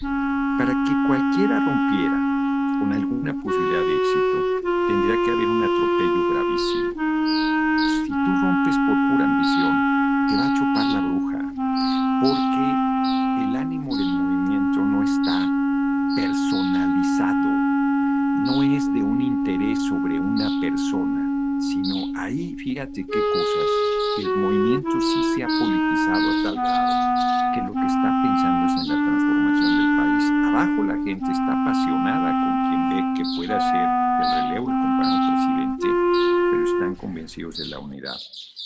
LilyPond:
\new Staff \with { instrumentName = "clarinet" } { \time 4/4 \tempo 4 = 52 cis'2. fis'4 | f'2 dis'4 cis'4~ | cis'2 c'2 | cis'1~ |
cis'1 | gis'4 fis'8 e'8 dis'4 b4 | c'4 d'2 c'4~ | c'4 b4 c'4 f'4 | }